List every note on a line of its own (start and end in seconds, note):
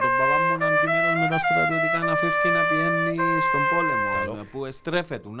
0.00 0.57 C5
0.60 0.86 D5
0.86 1.15 E5
1.15 1.29 F5
1.31 1.43 G5
1.43 1.70 F5
1.70 1.99 E5
2.01 3.16 D5
3.18 4.32 C5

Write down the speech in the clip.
Τον παπά μου είναι αντιμένος με τα στρατιωτικά να φεύγει να πηγαίνει στον πόλεμο. Καλό. ε, Που εστρέφετουν.